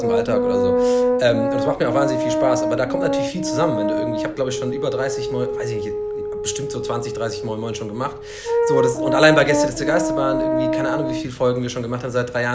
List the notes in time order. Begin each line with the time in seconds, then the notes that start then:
0.00 A#3
0.24 B3
1.26 C#4
1.79 D#4
2.82 C#4
3.33 D#4
4.34 G#4
8.44 A#4
8.95 D#4
9.46 D4
9.73 D#4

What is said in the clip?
dem Alltag oder so. Ähm, und das macht mir auch wahnsinnig viel Spaß, aber da kommt natürlich viel zusammen, wenn du irgendwie, ich habe glaube ich schon über 30 Moin, weiß ich nicht, bestimmt so 20, 30 Moin Moin schon gemacht. So, das, und allein bei Gäste des Geisterbahn, irgendwie, keine Ahnung, wie viele Folgen wir schon gemacht haben seit drei Jahren.